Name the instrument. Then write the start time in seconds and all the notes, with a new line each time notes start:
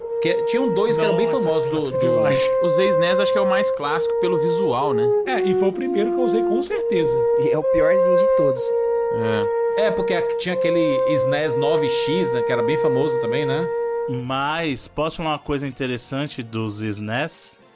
horn
0.00 A#4
1.90 C5
3.81 A#4
4.77 G#4
5.24 F#4
5.72 F4
6.70 A#4
7.61 C5
8.55 A#4
10.47 C5
11.41 A#4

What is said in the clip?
Que, tinham dois que eram bem Nossa, famosos do, do, demais. O Z-SNES acho que é o mais clássico pelo visual, né? É, e foi o primeiro que eu usei com certeza. E é o piorzinho de todos. É. É, porque tinha aquele SNES 9X, né? Que era bem famoso também, né? Mas, posso falar uma coisa interessante dos SNES?